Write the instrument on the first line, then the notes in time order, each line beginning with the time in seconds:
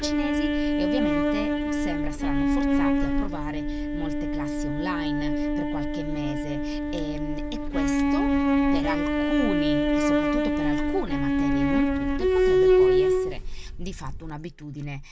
viola
0.00 D4
2.18 C#4
3.29 D4
7.72 C#4
8.82 D4
11.08 C#4
12.19 F#4